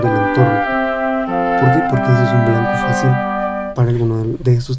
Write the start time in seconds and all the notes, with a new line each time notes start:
0.00 B3 D4 G4 G5
0.36 F5
0.65 C4 E5
1.26 F3 A4 F5
1.89 G3 G4 E5
2.51 B3 D5
2.81 C5
3.15 D5